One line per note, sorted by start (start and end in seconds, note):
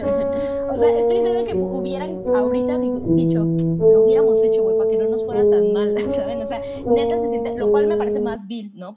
0.01 0.77 C#4
0.77 1.51 A#3
1.51 2.25 F#3
2.25 3.01 B3
3.05 3.79 E3
3.79 5.31 A3
5.31 6.06 G#3
6.06 6.81 C#4
6.86 7.58 A#3
7.58 8.34 G#3